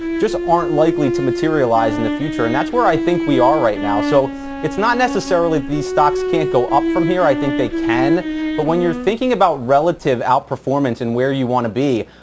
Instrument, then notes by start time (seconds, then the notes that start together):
viola
0.00 E4
0.26 F4
1.74 D4
2.21 D#4
2.73 E4
3.75 D4
4.21 C#4
5.72 F#4
6.68 E4
7.20 D4
7.71 E4
8.19 D#4
8.66 B3